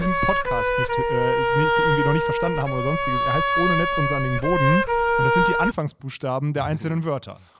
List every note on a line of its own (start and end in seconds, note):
0.00 0.44 C#5
0.45 0.88 B4
0.88 2.64 A#4
2.65 4.42 C#5
4.42 4.86 C5
4.87 5.72 A#4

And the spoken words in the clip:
diesen Podcast nicht, äh, nicht irgendwie noch nicht verstanden haben oder sonstiges, er heißt ohne Netz und sandigen Boden und das sind die Anfangsbuchstaben der einzelnen Wörter.